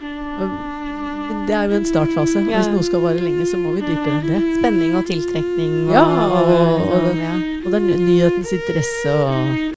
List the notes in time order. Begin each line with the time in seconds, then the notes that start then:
0.00 D4
1.69 E4
2.54 F4
3.80 D4
4.22 E4
5.05 F4
6.76 D#4
7.62 F4
8.44 A#4
9.29 D#4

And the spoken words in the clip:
Men det er jo en startfase. og Hvis noe skal vare lenge, så må vi dypere enn det. Spenning og tiltrekning og, Ja, og- og og, det- Og det er nyhetens interesse, og,